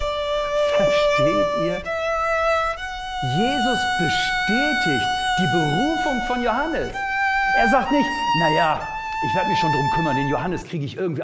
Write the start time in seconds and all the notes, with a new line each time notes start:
0.00 D5
1.85 E5
2.77 F#5
6.92 G5
7.85 A#5
8.80 A5